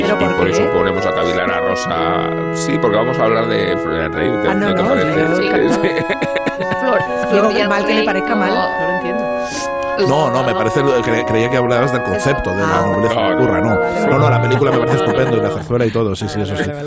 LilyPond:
<<
  \new Staff \with { instrumentName = "trumpet" } { \time 4/4 \tempo 4 = 123 fis''4 e''2 dis''4 | e''1~ | e''8 fis''4 e''4 fis''4 gis''8~ | gis''4. a''4 gis''4.~ |
gis''8 fis''4 a''4 gis''4.~ | gis''8 ais''2.~ ais''8 | gis''2 ais''4 fis''4 | f''2 dis''2 | }
  \new Staff \with { instrumentName = "horn" } { \time 4/4 ais'4 b'4 cis''4 b'4~ | b'1~ | b'8 c''4 cis''4 b'4.~ | b'8 cis''2 d''4 cis''8~ |
cis''8 a'8 b'8 cis''4 d''4 cis''8~ | cis''2~ cis''8 dis''4.~ | dis''2 d''4 ais'4~ | ais'4. gis'8 fis'2 | }
  \new Staff \with { instrumentName = "trombone" } { \time 4/4 cis'4 gis'4 fis'2 | gis'1~ | gis'2~ gis'8 fis'4 e'8~ | e'4. fis'2 f'8~ |
f'8 fis'2. f'8~ | f'8 fis'2.~ fis'8~ | fis'4 f'8 dis'8 f'4 dis'4~ | dis'4 d'4 ais2 | }
  \new Staff \with { instrumentName = "tuba" } { \time 4/4 fis4 gis4 ais4 b4 | e2.~ e8 e'8~ | e'8 dis'4 cis'4 dis'4 e'8~ | e'8 cis'4 fis4 b4 cis'8 |
d'4. cis'4 b4 cis'8~ | cis'8 fis4 fis'8 f'8 dis'8 cis'8 b8~ | b2 ais4 dis'4 | ais4 ais,4 dis2 | }
>>